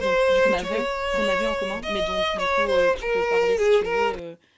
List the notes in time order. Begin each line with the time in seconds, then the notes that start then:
0.00 C5
0.63 C#5
1.82 D#5
2.38 C#5
2.67 C5
3.01 A#4
3.58 G#4
3.84 A#4